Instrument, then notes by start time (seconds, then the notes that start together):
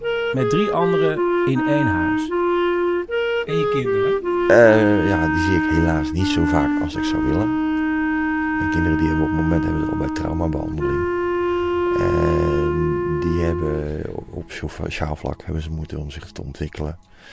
clarinet
0.00 A#4
0.36 G#4
0.76 G4
1.13 F4
1.52 D#4
2.27 F4
3.08 A#4
3.47 G#4
3.82 G4
4.21 F4
4.63 D#4
6.14 D4
6.91 D#4
10.77 F4